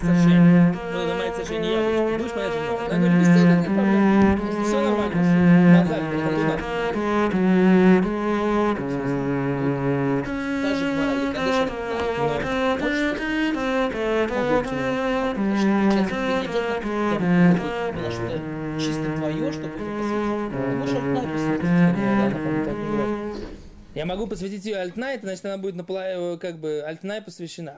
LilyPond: \new Staff \with { instrumentName = "cello" } { \time 4/4 \tempo 4 = 82 f4 ais4 a4 ais4 | f4 g4 gis4 f4 | dis4 ais8 gis8 fis4 gis4 | cis2 cis'4. c'8 |
ais4 c'8 d'8 dis'8 c'8 a8 b8 | c'4 g4 c'8 ais8 gis8 f8 | ais8 ais,8 dis2 gis4 | cis4 dis8 f8 g8 dis8 gis4 | }